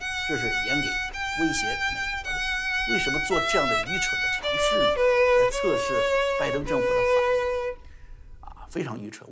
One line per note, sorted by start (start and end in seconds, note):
0.00 1.10 F#5
1.13 2.23 G5
2.23 3.30 F#5
3.30 3.85 E5
3.85 4.40 F#5
4.43 4.95 D5
4.95 5.50 B4
5.51 6.61 C#5
6.65 7.75 B4